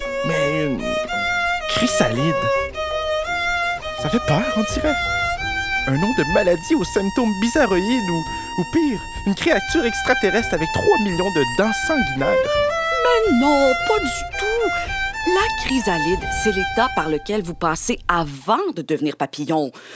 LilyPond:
\new Staff \with { instrumentName = "violin" } { \time 4/4 \tempo 4 = 111 cis''4. dis''8 f''4 dis''4 | cis''4 dis''4 f''4 dis''4~ | dis''4 f''4 g''4 a''4 | ais''1~ |
ais''4. g''2 a''8~ | a''8 ais''4 g''4 c''8 d''8 e''8~ | e''8 f''2 g''8 f''8 g''8 | a''4 ais''16 a''8. g''2 | }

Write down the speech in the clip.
Mais une chrysalide. Ça fait peur, on dirait. Un nom de maladie aux symptômes bizarroïdes ou, ou pire, une créature extraterrestre avec 3 millions de dents sanguinaires. Mais non, pas du tout. La chrysalide, c'est l'état par lequel vous passez avant de devenir papillon.